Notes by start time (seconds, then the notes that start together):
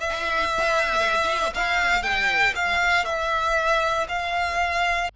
0.00 E5
1.54 F5
2.02 G5
2.55 F5
3.05 E5
4.08 F5